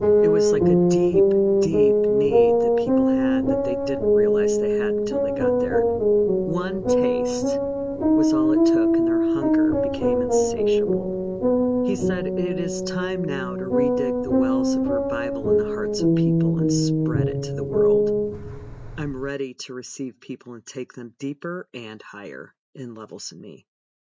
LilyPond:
\new Staff \with { instrumentName = "tuba" } { \time 4/4 \tempo 4 = 105 gis4 f4 g4 gis4 | ais4 c'4 cis'4 gis4~ | gis4 cis'8 b8 ais8 gis8 fis4 | b4 cis'4 dis'4 e'4~ |
e'8 dis'8 cis'8 b8 ais8 gis8 fis4 | b4 fis2. | b4 c'4 cis'4 gis4 | e4 dis4 cis4 gis4 | }